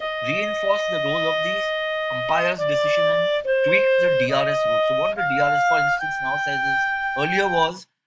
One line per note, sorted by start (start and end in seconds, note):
0.00 2.56 D#5
2.57 3.43 D5
3.44 4.29 C5
4.29 5.14 D#5
5.15 5.98 F5
5.98 7.69 G5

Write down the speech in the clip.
reinforced the role of the umpire's decision and tweaked the DRS rule. So, what the DRS, for instance, now says is earlier was